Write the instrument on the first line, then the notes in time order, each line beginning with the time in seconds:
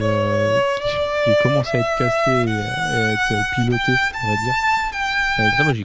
violin
0.00 C#5
0.80 D5
1.65 E5
2.46 F#5
3.71 G5
4.13 A5
4.92 G5